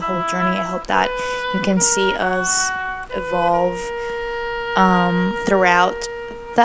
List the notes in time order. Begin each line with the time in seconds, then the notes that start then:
0.00 E4
0.88 B4
1.75 A#4
2.19 F#4
3.09 B4
3.52 A#4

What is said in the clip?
whole journey i hope that you can see us evolve um, throughout the